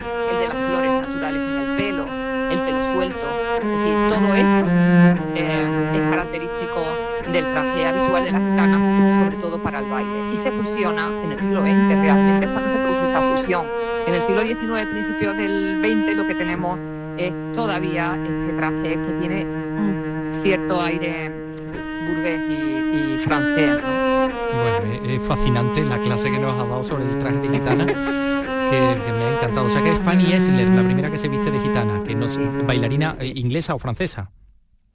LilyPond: \new Staff \with { instrumentName = "cello" } { \time 4/4 \tempo 4 = 58 ais8 c'8 cis'4 c'4 ais8 gis8 | g8 f8 dis4 ais4 c'4 | g4 gis2 g4 | c'4 ais4 dis'2 |
dis1~ | dis4 dis'4. d'8 c'8 ais8 | gis2 cis4 cis'8 c'8 | ais8 gis8 fis4 gis4 cis4 | }